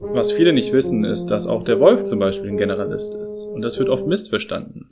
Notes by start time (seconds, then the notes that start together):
0.01 G#3
0.82 F3
1.66 G3
2.48 G#3
3.75 G3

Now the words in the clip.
Was viele nicht wissen, ist, dass auch der Wolf zum Beispiel ein Generalist ist. Und das wird oft missverstanden.